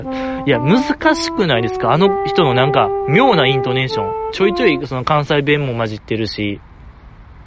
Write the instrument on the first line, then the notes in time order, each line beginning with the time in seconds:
saxophone
0.00 C4
0.48 D4
0.97 E4
1.47 F#4
1.95 G4
3.86 A4
4.35 F4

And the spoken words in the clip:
いや、難しくないですか？あの人のなんか、妙なイントネーション。ちょいちょいその関西弁も混じってるし、